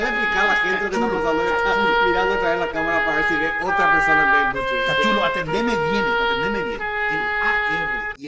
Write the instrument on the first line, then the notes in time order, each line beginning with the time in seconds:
oboe
0.00 G#4
0.93 A#4
2.74 G#4
3.66 G4
4.54 C5
5.46 A#4
6.79 G#4